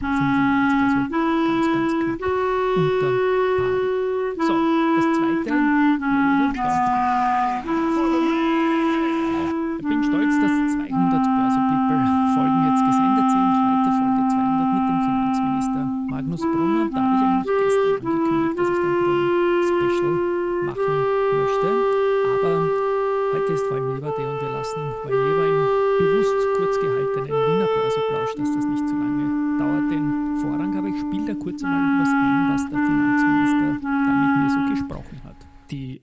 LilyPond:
\new Staff \with { instrumentName = "clarinet" } { \time 4/4 \tempo 4 = 55 cis'4 e'4 fis'2 | e'4 d'8 cis'8 b4 e'4~ | e'4 d'4 c'2~ | c'2. e'8 c'8 |
g'8 e'8 f'2 g'4~ | g'2 a'4 g'4~ | g'4 a'4 d'2~ | d'4 cis'4 d'4 cis'4 | }